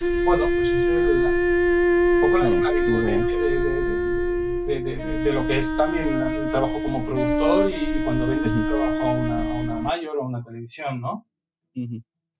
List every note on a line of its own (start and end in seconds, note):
0.01 4.96 F4
4.97 7.14 D#4
7.14 7.69 D4
7.71 9.90 D#4